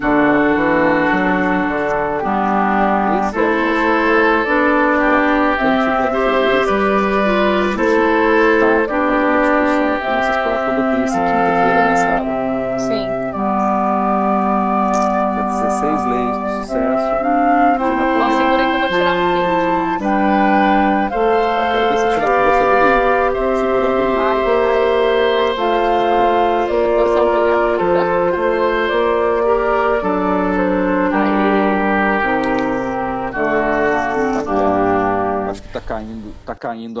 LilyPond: <<
  \new Staff \with { instrumentName = "flute" } { \time 4/4 \tempo 4 = 54 a'2 g'4 c''4 | d''4 e''4 d''4 c''4 | d''4 e''4 f''4 e''4 | d''2. e''8 f''8 |
g''4 a''4 g''4 f''4~ | f''4 e''2 f''4 | d''4 c''4 d''4. c''8 | ais'2 a'4 g'4 | }
  \new Staff \with { instrumentName = "oboe" } { \time 4/4 fis'2 d'4 a'4~ | a'8 g'4 c''8 b'4 a'4 | g'2 a'4 g'4~ | g'1 |
c''2 b'4 c''4 | d''4 c''2.~ | c''8 ais'8 a'8 c''4 ais'8 a'4 | g'2 fis'4 d'4 | }
  \new Staff \with { instrumentName = "clarinet" } { \time 4/4 d'2 b4 e'4 | d'4 c'8 g'4 f'8 e'4 | d'4 c'2. | b2. c'8 d'8 |
e'4 f'8 e'8 d'4 a'4 | g'2. f'4~ | f'2~ f'8 g'8 d'4~ | d'4 dis'8 c'8 a8 ais16 c'16 ais4 | }
  \new Staff \with { instrumentName = "bassoon" } { \time 4/4 d8 e8 fis8 d8 g4 a4 | b4 c'4 g4 a4 | b4 c'4 f4 c4 | g2. c'4~ |
c'4 f4 g4 a4 | b4 c'4 ais4 a4 | ais4 f8 a8 ais4 fis4 | g4 c4 d4 g,4 | }
>>